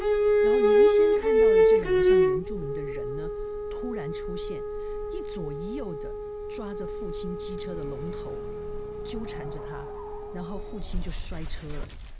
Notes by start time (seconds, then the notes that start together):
0.00 G#4
1.22 A4
1.84 F#4
2.39 G#4